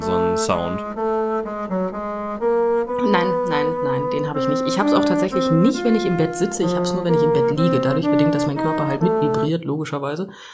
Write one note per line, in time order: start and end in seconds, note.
0.00 0.48 A3
0.49 0.95 G#3
0.95 1.43 A3
1.44 1.68 G#3
1.69 1.91 F#3
1.91 2.39 G#3
2.39 2.86 A#3
2.86 4.30 B3
4.33 4.80 C4
4.80 5.28 D4
5.30 5.73 C4
5.73 6.57 F4
6.60 7.06 F3
7.06 7.54 A#3
7.56 8.01 C4
8.01 8.49 D4
8.55 8.99 D#4
8.99 9.47 A3